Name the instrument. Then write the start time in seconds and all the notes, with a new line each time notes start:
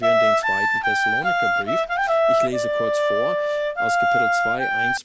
clarinet
0.01 E5
0.42 A5
0.82 G5
1.23 F5
1.66 E5
1.88 F5
1.97 G5
2.07 E5
2.51 D5
3.75 F5
4.58 G5